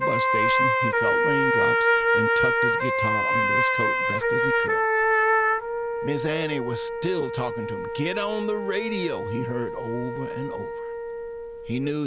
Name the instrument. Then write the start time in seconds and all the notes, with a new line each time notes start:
trumpet
0.00 C5
0.92 A#4
2.79 C5
4.21 A#4
4.67 A4
5.60 A#4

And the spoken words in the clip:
bus station. He felt raindrops and tucked his guitar under his coat best as he could. Miss Annie was still talking to him. Get on the radio, he heard over and over. He knew